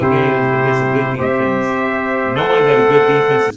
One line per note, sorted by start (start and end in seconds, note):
0.00 1.17 C3
0.00 1.18 E4
0.00 1.16 G4
0.00 1.20 C5
1.16 2.36 C4
1.16 2.35 G4
1.16 3.50 C5
1.16 2.37 E5
2.35 3.50 A3
2.35 3.50 A4
2.35 3.50 F#5